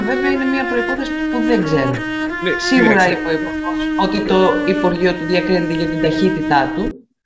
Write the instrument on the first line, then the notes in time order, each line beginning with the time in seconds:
cello
0.00 F#4
0.33 F4
0.97 D#4
1.62 C#4
1.97 D#4
2.29 F4
2.94 D#4
4.29 D4
4.95 D#4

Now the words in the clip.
βέβαια είναι μια προϋπόθεση που δεν ξέρω. Ναι, Σίγουρα είπε ο ότι το Υπουργείο του διακρίνεται για την ταχύτητά του.